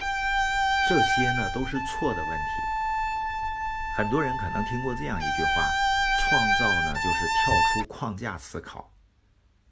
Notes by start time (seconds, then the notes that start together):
0.00 G5
1.73 A5
5.20 G5
6.94 A5